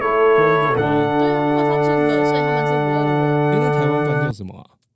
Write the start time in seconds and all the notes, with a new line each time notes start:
0.00 A3 E4 A4 C#5
0.76 D3 D4 F#5